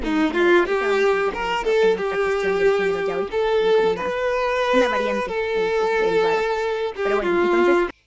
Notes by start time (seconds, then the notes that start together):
0.03 D#4
0.33 F4
0.66 G4
1.33 A#4
1.64 A4
1.97 G4
3.31 A4
3.96 B4
5.27 A4
6.96 G4
7.22 F4